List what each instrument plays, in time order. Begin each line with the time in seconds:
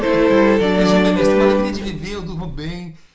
0.00 cello A3, viola E4, violin A4 C5
0.30 cello G3
0.60 cello F#3, viola D4, violin D5
1.15 violin G4 B4
1.22 cello G3